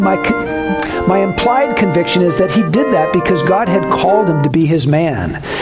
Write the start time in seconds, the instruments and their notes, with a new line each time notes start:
0.00 tuba D4, trombone F4, horn A#4, trumpet F5
0.45 trombone D#4, tuba D#4, trumpet G5
0.65 trombone D4
0.88 trombone C4, tuba F4, horn A4, trumpet F5
1.34 tuba A#3, trombone D4, horn A#4
2.26 trombone G4, trumpet D5
2.72 tuba A3, trombone F4, horn C5, trumpet D#5
3.17 tuba A#3, horn A#4, trumpet D5
3.63 tuba C4, trombone D#4, horn G4, trumpet C5
4.06 tuba G3, trombone D4, trumpet A#4